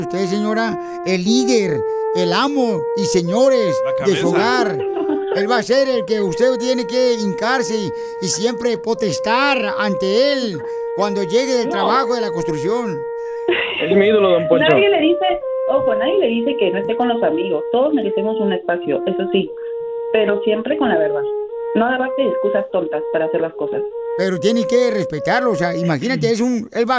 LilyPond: \new Staff \with { instrumentName = "horn" } { \time 4/4 \tempo 4 = 74 f'4. g'8 a'4 ais'4 | c''4 g'2 c''8 ais'8~ | ais'2. c''4~ | c''4 ais'2.~ |
ais'4 dis''4. d''8 c''4 | ais'2 a'4 f'4 | ais'4. gis'4 ais'8 c''4 | ais'4 gis'8 ais'8 c''4 cis''4 | }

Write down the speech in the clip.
usted, señora, el líder, el amo y señores de su hogar. Él va a ser el que usted tiene que hincarse y, y siempre potestar ante él cuando llegue del No. trabajo de la construcción. Es mi ídolo, don Poncho. Nadie le dice, ojo, nadie le dice que no esté con los amigos. Todos merecemos un espacio, eso sí, pero siempre con la verdad. No de excusas tontas para hacer las cosas. Pero tiene que respetarlo, o sea, imagínate, es un, él va